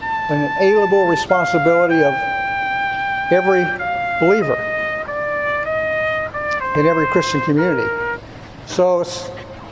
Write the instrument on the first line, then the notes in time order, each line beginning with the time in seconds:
trumpet
0.00 A5
1.28 F5
1.89 G5
3.78 F5
4.41 D#5
5.07 D5
5.65 D#5
6.33 D5
6.60 C5
7.57 A#4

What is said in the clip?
an inalienable responsibility of every believer in every Christian community. So it's,